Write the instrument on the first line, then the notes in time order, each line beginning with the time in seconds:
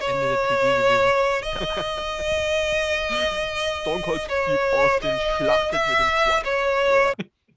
violin
0.00 C#5
1.42 D#5
4.28 C#5
5.02 D#5
5.71 E5
6.44 C#5